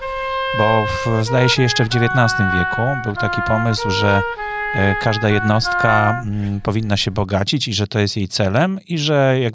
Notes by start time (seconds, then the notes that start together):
0.00 C5
1.25 A#4
1.55 G#4
1.90 F#4
3.14 F4
3.77 A#4
4.36 G#4
5.28 F#4
5.63 F4